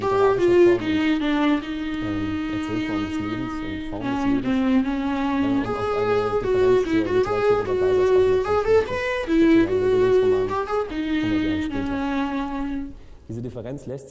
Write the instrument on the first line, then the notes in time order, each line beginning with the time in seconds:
viola
0.01 G4
0.38 F4
0.80 D#4
1.20 D4
1.62 D#4
4.00 C#4
4.44 C4
4.84 C#4
5.65 G#4
6.43 F#4
6.85 E4
7.05 F#4
7.24 G#4
7.65 F#4
8.45 G#4
8.64 A4
8.86 B4
9.27 E4
9.67 F#4
10.49 G4
10.67 G#4
10.90 D#4
11.69 C#4